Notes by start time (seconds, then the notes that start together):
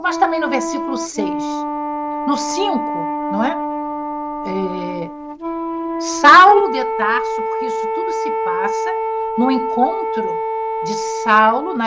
0.00 E4
1.11 D4
5.37 E4
6.44 A4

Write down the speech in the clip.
mas também no versículo 6. No 5, não é? é Saulo de Tarso, porque isso tudo se passa no encontro de Saulo na